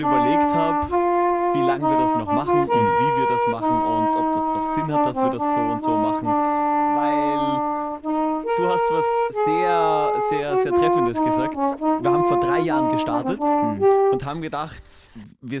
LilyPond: \new Staff \with { instrumentName = "saxophone" } { \time 4/4 \tempo 4 = 135 d'2 f'2 | dis'4 d'8 f'8 ais'2 | dis'2. d'8 c'8 | d'4 dis'4 d'2~ |
d'2 dis'4 ais'4~ | ais'4 gis'2~ gis'8 fis'8 | f'4 dis'4 cis'8 dis'8 f'4~ | f'8 dis'4 d'16 c'16 d'4 g'4 | }